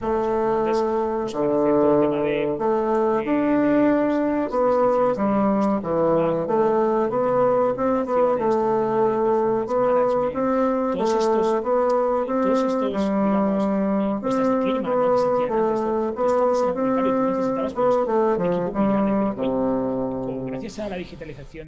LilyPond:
\new Staff \with { instrumentName = "bassoon" } { \time 4/4 \tempo 4 = 93 a2 d2 | a4 d'2 b4 | g4 e4 a4 b4 | c'8 b8 a2 b4 |
c'4 a4 b4 c'4 | g2 c'4 b4 | a4 b4 c'4. b8 | a8 f8 g4 c2 | }